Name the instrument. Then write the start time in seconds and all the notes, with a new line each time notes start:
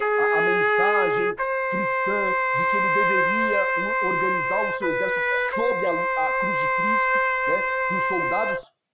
trumpet
0.00 G#4
1.38 C5
4.81 B4
5.51 C5